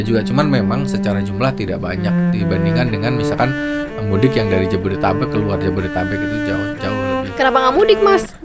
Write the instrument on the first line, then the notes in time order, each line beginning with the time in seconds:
cello
0.03 G3
1.95 F3
2.39 E3
2.90 D3
3.39 D4
3.88 A3
4.81 D3
5.80 D4
6.77 C4
7.27 A#3
7.76 A3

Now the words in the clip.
juga cuman memang secara jumlah tidak banyak dibandingkan dengan misalkan mudik yang dari Jabodetabek keluar Jabodetabek itu jauh jauh lebih Kenapa nggak mudik Mas